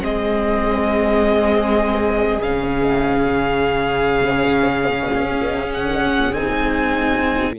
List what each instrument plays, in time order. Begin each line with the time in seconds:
0.00 cello G#3, viola C4, violin G#4 D#5
2.39 cello C#3, viola C#4, violin F5
5.14 cello C#4
5.73 violin F#5
6.32 cello C4, viola D#4, violin G#5